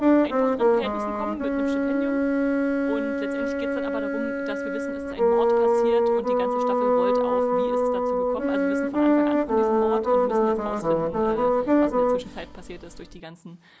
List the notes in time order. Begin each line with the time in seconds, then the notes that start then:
0.00 D4
0.30 C4
0.58 A#3
0.81 G#3
1.38 C#4
5.16 A#3
6.22 B3
8.37 C#4
8.92 D4
9.47 A3
10.03 B3
10.28 A3
10.57 G#3
10.81 E3
11.13 A3
11.35 B3
11.66 D4
11.90 B3